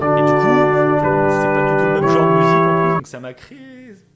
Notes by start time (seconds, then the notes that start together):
0.00 D3 D4 F#4 D5
1.01 G3 G4 B4
2.01 E3 E4 C#5